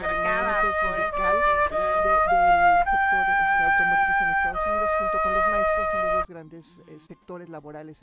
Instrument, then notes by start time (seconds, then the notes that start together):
flute
0.02 D#5
1.12 D5
1.70 D#5
2.27 F5
2.85 G5
4.53 D#5